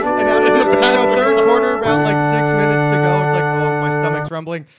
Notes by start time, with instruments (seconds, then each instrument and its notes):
0.00 tuba B3, trombone D4, trumpet D5
0.08 horn F#4
0.31 tuba A3
0.63 tuba G3, horn B4, trumpet E5
1.22 tuba A3, trombone C#4, horn A4
1.85 tuba D3, trombone D4, trumpet F#5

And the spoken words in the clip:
and out of the, you know third quarter, about like six minutes to go, it's like, oh, my stomach's rumbling.